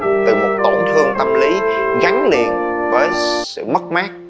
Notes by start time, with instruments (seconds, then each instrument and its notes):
0.00 tuba G3, trombone G4, horn A#4, trumpet E5
0.58 trombone F4, trumpet D5
1.14 tuba A3, trombone E4, horn A4, trumpet C5
1.74 horn G4
2.31 tuba A#3, trombone D4, horn F4, trumpet D5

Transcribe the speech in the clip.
từ một tổn thương tâm lý gắn liền với sự mất mát